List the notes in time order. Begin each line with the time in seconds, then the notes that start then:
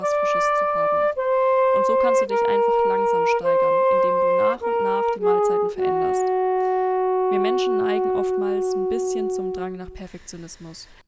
0.00 D5
1.16 C5
2.27 A#4
3.42 C5
4.60 A#4
5.17 G#4
5.73 F#4